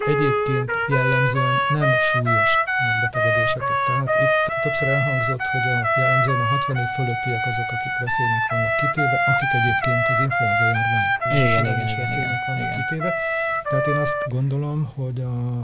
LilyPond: \new Staff \with { instrumentName = "trumpet" } { \time 4/4 \tempo 4 = 134 gis'4. ais'8 b'4 cis''4 | dis''4 e''4 fis''4 dis''4 | cis''4 dis''4 e''2 | fis''4 e''4 cis''4 fis''4~ |
fis''2 a''4 e''4 | f''4 g''4 e''4 f''4 | g''4 e''4 fis''2~ | fis''4 e''4. d''4. | }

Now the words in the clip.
egyébként jellemzően nem súlyos megbetegedéseket. Tehát itt többször elhangzott, hogy a jellemzően a 60 év fölöttiek azok, akik veszélynek vannak kitéve, akik egyébként az influenza járvány igen, során igen, is veszélynek igen, vannak igen. kitéve. Tehát én azt gondolom, hogy a,